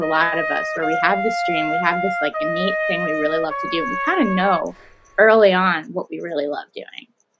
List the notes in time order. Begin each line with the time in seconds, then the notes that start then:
0.00 D#5
0.81 F5
2.33 D#5
3.49 C#5